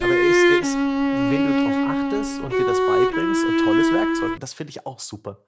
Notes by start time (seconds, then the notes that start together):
0.00 F4
0.62 C#4
2.50 F#4
3.12 E4